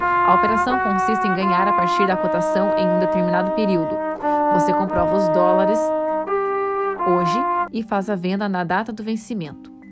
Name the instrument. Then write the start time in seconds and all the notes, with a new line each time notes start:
trombone
0.00 F4
0.70 F#4
1.40 F4
2.10 D#4
4.21 D4
4.87 D#4
6.27 G4
6.98 F4